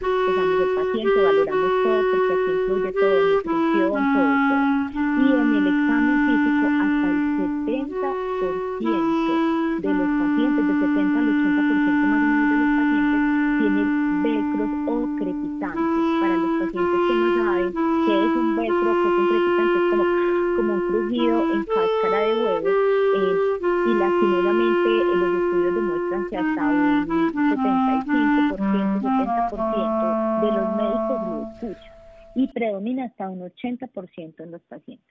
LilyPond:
\new Staff \with { instrumentName = "clarinet" } { \time 4/4 \tempo 4 = 61 fis'4 g'8 fis'4. g'8 e'8 | cis'4 d'2. | fis'4 e'4 d'2~ | d'1 |
e'4 f'4 e'4 f'4~ | f'4. e'8 a'4 g'4 | f'2~ f'8. dis'16 d'8 e'16 d'16 | c'8 d'8 g8 c'16 ais16 a2 | }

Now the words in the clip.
Pesamos el paciente, valoramos todo porque aquí influye todo, nutrición, todo, todo. Y en el examen físico hasta el 70% de los pacientes, de 70 al 80% más o menos de los pacientes, tienen velcros o crepitantes. Para los pacientes que no saben qué es un velcro, qué es un crepitante, es como, como un crujido en cáscara de huevo. Eh, y lastimosamente eh, los estudios demuestran que hasta un 75%, 70% de los médicos lo escuchan y predomina hasta un 80% en los pacientes.